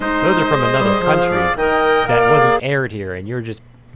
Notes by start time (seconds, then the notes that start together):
0.00 G#3 D#4 C5 D#5
0.51 G#4
0.78 G3
0.99 F3 F5
1.30 D5
1.55 D#3 A#4 D#5 G5
2.07 A#3 D5 F5
2.36 G#4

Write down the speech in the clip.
those are from another country that wasn't aired here, and you're just